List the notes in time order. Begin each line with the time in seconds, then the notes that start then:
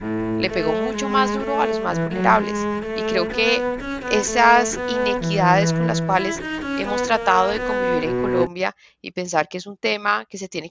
0.00 A2
0.49 A3
0.94 G#3
1.40 A3
1.91 E3
2.11 F#3
2.36 G#3
2.83 A3
3.32 B3
3.80 C#4
4.02 B3
4.26 A3
4.75 B3
5.20 E3
6.15 E4
6.40 D#4
6.61 C#4
6.84 B3
7.08 A#3
7.57 B3
8.02 B2